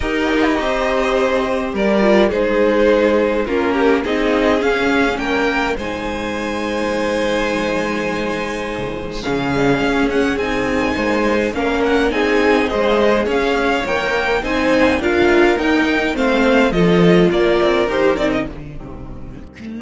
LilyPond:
<<
  \new Staff \with { instrumentName = "violin" } { \time 4/4 \tempo 4 = 104 dis''2. d''4 | c''2 ais'4 dis''4 | f''4 g''4 gis''2~ | gis''1 |
f''4. fis''8 gis''2 | f''8 fis''8 gis''4 dis''4 f''4 | g''4 gis''4 f''4 g''4 | f''4 dis''4 d''4 c''8 d''16 dis''16 | }
  \new Staff \with { instrumentName = "violin" } { \time 4/4 ais'4 c''2 ais'4 | gis'2 f'8 g'8 gis'4~ | gis'4 ais'4 c''2~ | c''1 |
gis'2. c''4 | ais'4 gis'4 c''4 cis''4~ | cis''4 c''4 ais'2 | c''4 a'4 ais'2 | }
  \new Staff \with { instrumentName = "viola" } { \time 4/4 g'2.~ g'8 f'8 | dis'2 cis'4 dis'4 | cis'2 dis'2~ | dis'1 |
cis'2 dis'2 | cis'4 dis'4 gis'2 | ais'4 dis'4 f'4 dis'4 | c'4 f'2 g'8 dis'8 | }
  \new Staff \with { instrumentName = "cello" } { \time 4/4 dis'4 c'2 g4 | gis2 ais4 c'4 | cis'4 ais4 gis2~ | gis1 |
cis4 cis'4 c'4 gis4 | ais4 c'4 gis4 cis'4 | ais4 c'4 d'4 dis'4 | a4 f4 ais8 c'8 dis'8 c'8 | }
>>